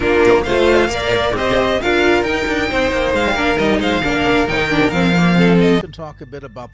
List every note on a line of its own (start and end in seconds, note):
0.00 0.45 A#3
0.00 0.44 D4
0.00 0.42 F4
0.00 0.43 A#4
0.43 0.88 A3
0.43 0.89 F4
0.43 0.89 C5
0.43 1.32 F5
0.88 1.32 A#3
0.88 1.34 A#4
0.88 1.35 D5
1.33 1.78 C4
1.33 1.80 G4
1.33 1.80 C5
1.33 1.81 D#5
1.81 2.22 D4
1.81 2.26 F4
1.81 2.69 A#4
1.81 2.23 F5
2.22 2.45 D#4
2.22 3.36 D#4
2.22 3.12 G5
2.47 2.70 D4
2.69 2.91 C4
2.69 3.33 C5
2.91 3.13 A#3
3.13 3.33 G#3
3.13 3.58 F5
3.33 3.56 A#3
3.33 3.55 D4
3.33 3.78 A#4
3.55 3.79 G3
3.55 4.00 D#4
3.55 3.80 D#5
3.79 4.01 G#3
3.79 4.01 C5
3.79 4.48 F5
4.01 4.48 A#3
4.01 4.47 D4
4.01 5.36 A#4
4.47 4.91 D#3
4.47 4.69 D#4
4.47 4.90 G5
4.69 4.92 D4
4.90 5.81 F3
4.90 5.14 C4
4.90 5.57 F5
5.16 5.35 A#3
5.35 5.80 C4
5.35 5.81 A4
5.60 5.81 D#5